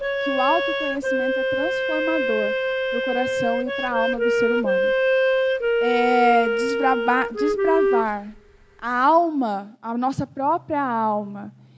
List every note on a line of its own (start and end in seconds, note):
0.00 0.98 C#5
1.02 3.66 C5
3.66 3.90 C#5
3.91 4.15 C5
4.17 4.63 A#4
4.63 5.60 C5
5.60 7.31 A#4
7.34 7.55 G#4
7.55 8.04 G4